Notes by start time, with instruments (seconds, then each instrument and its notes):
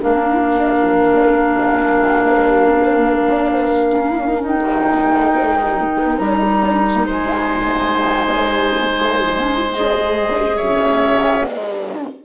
0.00 bassoon A#3, clarinet D4, oboe A#4, flute F5
4.41 bassoon D#4, clarinet D#4, flute G5
6.17 bassoon G3, flute A#5
7.05 bassoon G#3, oboe C5, flute G#5
9.73 clarinet G#4, flute D#5
10.56 bassoon C#4, oboe C#5, flute E5